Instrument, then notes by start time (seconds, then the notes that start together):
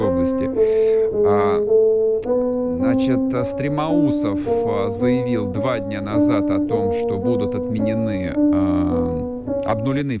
tuba
0.00 C4
0.55 A3
1.12 G#3
1.66 A3
2.25 B3
2.79 C4
3.34 C#4
3.88 D4
4.45 A#3
4.99 B3
5.54 C#4
6.12 D4
6.69 A#3
7.22 B3
7.78 C#4
8.34 D4
8.90 B3
9.46 C#4